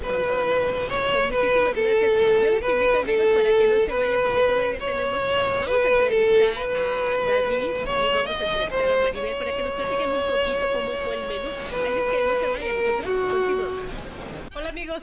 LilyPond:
\new Staff \with { instrumentName = "violin" } { \time 4/4 \tempo 4 = 138 b'2 cis''4 b'4 | a'2 b'4 a'4~ | a'4 b'2 cis''4~ | cis''4 b'4 a'4 b'4~ |
b'2 cis''4 dis''4 | c''4 cis''2.~ | cis''2. b'4~ | b'4 ais'4 fis'2 | }